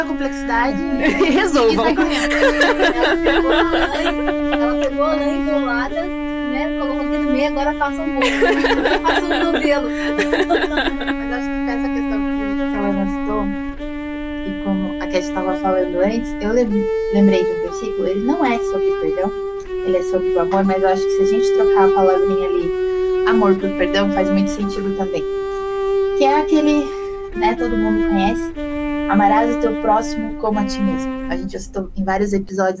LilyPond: \new Staff \with { instrumentName = "viola" } { \time 4/4 \tempo 4 = 61 cis'2 d'4 e'4 | d'4 cis'4 d'2 | cis'4 d'2 cis'4~ | cis'2 d'2~ |
d'4 a'4 g'2 | fis'4 g'2 fis'4 | d'4 g'2~ g'8. f'16 | e'4 d'2 c'4 | }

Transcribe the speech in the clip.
a complexidade e resolvam. Ela pegou a lã, ela pegou a lã embolada, né? Colocou aqui no meio, agora faça um bolo. Agora faça um novelo. Mas acho que com essa questão que, que a Lana citou, e como a Cat estava falando antes, eu lembrei de um versículo, ele não é sobre perdão, ele é sobre o amor, mas eu acho que se a gente trocar a palavrinha ali, amor por perdão, faz muito sentido também. Que é aquele, né, todo mundo conhece, amarás o teu próximo como a ti mesmo. A gente já citou em vários episódios